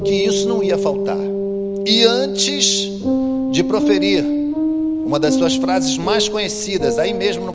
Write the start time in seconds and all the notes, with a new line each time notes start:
0.00 G3
3.04 C4
3.77 D4
4.51 D#4
5.25 C4
6.03 G#3
6.79 A#3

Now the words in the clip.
que isso não ia faltar. E antes de proferir uma das suas frases mais conhecidas, aí mesmo no